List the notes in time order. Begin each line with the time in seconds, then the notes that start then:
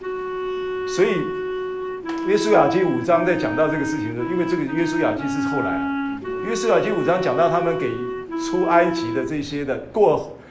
0.00 F#4
2.03 E4
3.10 D#4
4.16 E4
4.65 D#4
5.16 C#4
6.21 F#4
8.28 E4